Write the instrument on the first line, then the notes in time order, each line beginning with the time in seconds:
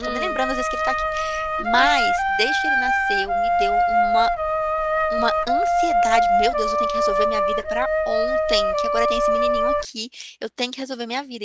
flute
0.01 D#5
1.64 F5
2.17 G5
3.27 F5
4.36 D#5
5.45 F5
6.52 D5
7.64 D#5
8.73 D5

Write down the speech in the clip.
não tô nem Hum. lembrando às vezes que ele tá aqui. Uhum. Mas, desde que ele nasceu, me deu uma uma ansiedade, "Meu Deus, eu tenho que resolver minha vida pra ontem, que agora tem esse menininho aqui, eu tenho que resolver minha vida".